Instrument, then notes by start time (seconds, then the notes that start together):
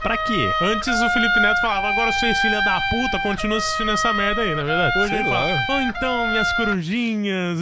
oboe
0.00 D#5
0.85 F5
1.69 G5
3.37 D#5
4.66 F5
5.07 G5
5.94 F5